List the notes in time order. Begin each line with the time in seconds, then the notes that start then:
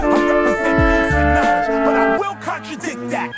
0.00 D4 F4 A4 D5
0.56 C#4 E4 E5
1.10 D4 F5
1.65 A3 C#4 E5
1.90 G4